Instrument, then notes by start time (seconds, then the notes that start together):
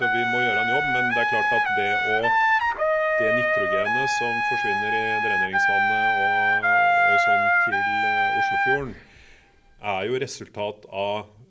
trumpet
0.00 F#5
1.10 G#5
1.65 F#5
2.23 A5
2.60 A#5
2.78 D#5
3.84 G#5
5.52 G5
6.62 F5
7.71 G5